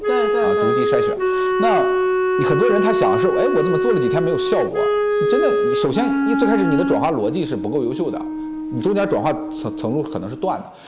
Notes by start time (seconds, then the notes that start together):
0.00 G#4
1.16 F#4
4.71 G#4
5.90 C#4
7.06 D#4